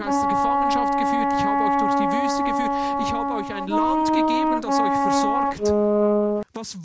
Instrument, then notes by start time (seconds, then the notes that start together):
saxophone
0.00 C#4
3.68 D#4
4.61 C#4
5.54 G#3